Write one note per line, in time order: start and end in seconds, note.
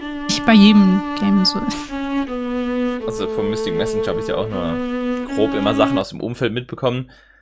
0.00 1.88 D4
1.89 2.26 C#4
2.27 3.00 B3
3.00 4.50 A3
4.51 5.26 B3
5.28 6.01 C#4